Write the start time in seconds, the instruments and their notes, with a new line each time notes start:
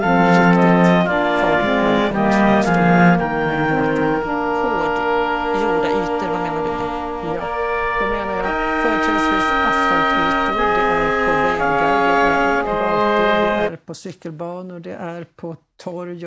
0.00 cello F3, saxophone C4, oboe A4, clarinet F5
0.55 clarinet D#5
1.04 cello A#3, saxophone D4, oboe F4, clarinet D5
1.60 cello G#3, saxophone C4
2.11 cello G3, saxophone A#3, oboe G4, clarinet D#5
2.64 cello F3, oboe G#4, clarinet F5
3.18 cello D#3, oboe A#4, clarinet G5
3.67 saxophone C4
4.22 cello A#3, saxophone D4, clarinet F5
7.38 saxophone A#4, oboe D5
8.42 cello D#4, oboe D#5, clarinet G5
9.48 cello C#4
10.53 cello C4, saxophone G#4, clarinet G#5
11.57 cello C#4, oboe C#5, clarinet F5
12.64 cello G#3, oboe C5, clarinet D#5